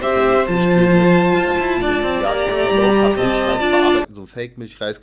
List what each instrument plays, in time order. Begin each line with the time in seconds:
0.00 cello C4, viola G4, violin C5 E5
0.47 cello F3, viola F4, violin A5
1.35 cello F4
1.59 cello E4
1.80 cello D4, violin D5
2.02 cello C4
2.24 cello A#3, viola G4, violin A#5
2.50 cello A3
2.70 cello G3
3.15 cello C4, violin D#5 A5
3.59 cello D4, viola F4, violin D5